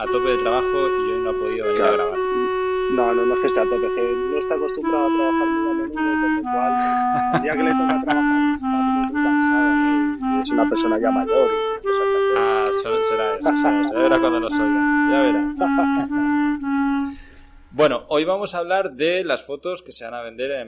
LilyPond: \new Staff \with { instrumentName = "clarinet" } { \time 4/4 \tempo 4 = 112 fis'2. gis'4 | fis'1~ | fis'4 e'2 dis'4 | b2 c'4 d'4 |
c'4 d'2 c'8 d'8 | e'8 c'8 a'4 g'2 | a'4 d'4 e'4 d'4~ | d'4 cis'4 d'4 cis'4 | }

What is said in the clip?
a tope de trabajo y hoy no ha podido venir a grabar. No, no, no es que esté a tope, que no está acostumbrado a trabajar muy a menudo, con lo cual el día que le toca trabajar está como muy cansado, ¿no? Y es una persona ya mayor y tiene cosas que hacer. Ah, será eso, será eso. Ya verá cuando nos oiga, ya verá. Bueno, hoy vamos a hablar de las fotos que se van a vender en el